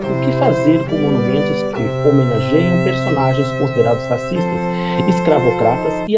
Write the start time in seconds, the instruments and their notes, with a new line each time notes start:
0.00 double bass C3, horn E4, flute G4, violin C5
0.86 double bass G3, horn B3, violin D5
1.74 double bass C3, horn C4, violin E5
4.34 double bass F3, flute A4, violin C5
5.24 horn F4
5.67 horn D#4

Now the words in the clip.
o que fazer com monumentos que homenageiam personagens considerados racistas, escravocratas e